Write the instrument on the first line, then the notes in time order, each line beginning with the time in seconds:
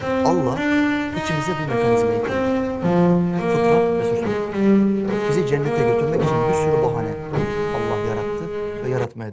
double bass
0.01 C4
0.56 D4
1.12 D#4
1.68 A#3
2.27 C4
2.83 F3
3.39 A#3
4.25 G#3
4.53 G3
5.10 G#3
5.64 A#3
6.22 D#3
7.36 G#3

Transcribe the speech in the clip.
Allah içimize bu mekanizmayı koydu. Fıtrat ve suçluluk. Bizi cennete götürmek için bir sürü bahane Allah yarattı ve yaratmaya